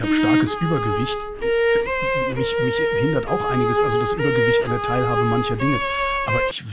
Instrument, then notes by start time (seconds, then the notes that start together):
viola
0.03 D#4
0.46 G#4
1.41 A#4
1.86 C5
2.36 A#4
3.27 G#4
4.18 A#4
4.65 G#4
5.59 C#5
6.27 C5